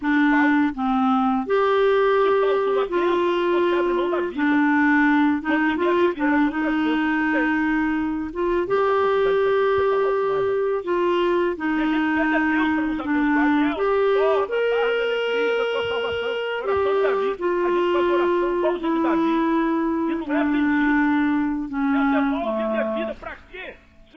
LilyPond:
\new Staff \with { instrumentName = "clarinet" } { \time 4/4 \tempo 4 = 83 d'4 c'4 g'2 | f'2 d'4. dis'8 | f'8 d'8 dis'2~ dis'8 f'8 | g'2. f'4 |
dis'2 d'4 g'4 | ais'2. g'4 | f'2 e'2 | d'2 cis'4 a4 | }